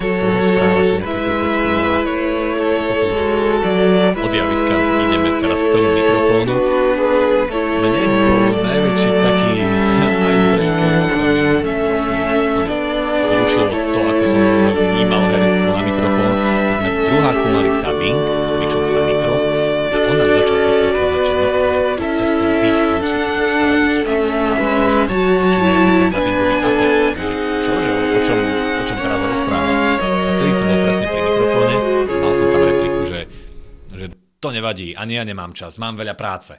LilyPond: <<
  \new Staff \with { instrumentName = "violin" } { \time 4/4 \tempo 4 = 58 cis''4 e''4 cis''4. d''8 | e''4~ e''16 cis''4 b'4 cis''8.~ | cis''16 d''4 e''4 fis''4 e''8.~ | e''16 d''4 cis''4 d''4 e''8.~ |
e''4~ e''16 d''2~ d''8.~ | d''4~ d''16 e''4 fis''4 e''8.~ | e''16 a''4 gis''4 fis''4.~ fis''16~ | fis''8 f''8 dis''2 cis''4 | }
  \new Staff \with { instrumentName = "violin" } { \time 4/4 a'4 b'4. a'4. | b'4~ b'16 a'4 fis'8 gis'8 a'8.~ | a'1~ | a'8. gis'8 a'2 b'8.~ |
b'16 a'8 g'8 fis'2 a'8.~ | a'16 b'4 a'2~ a'8 b'16~ | b'16 cis''4 b'8 a'8 gis'4.~ gis'16 | cis''2 c''4 gis'4 | }
  \new Staff \with { instrumentName = "viola" } { \time 4/4 fis'4 e'2 fis'4 | e'2~ e'16 d'4 e'8.~ | e'16 a4 cis'4 d'4 cis'8.~ | cis'16 d'4 e'4 d'4.~ d'16~ |
d'16 cis'4 a2 fis'8.~ | fis'4~ fis'16 e'4 d'4 cis'8.~ | cis'16 fis'8 e'8 d'4 dis'4.~ dis'16 | cis'4 ais'4 gis'8. fis'16 f'4 | }
  \new Staff \with { instrumentName = "cello" } { \time 4/4 fis4 gis4 a4 gis8 fis8 | gis4~ gis16 a4 b4 a8 g16~ | g16 fis4 g8 fis8 e8 d8 a8.~ | a16 b4 a8 g8 fis4 g8.~ |
g16 a4 d2 d'8 cis'16~ | cis'16 b4 cis'4 d'4 a8 gis16~ | gis16 fis4 b4 c'4.~ c'16 | ais8 gis8 fis4 gis4 cis4 | }
>>